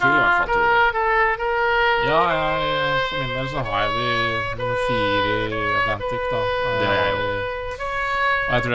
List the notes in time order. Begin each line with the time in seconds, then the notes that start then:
0.00 F4
0.47 A#4
0.93 A4
1.38 A#4
2.29 C5
3.64 C#5
4.58 B4
5.50 C#5
5.99 B4
7.78 C#5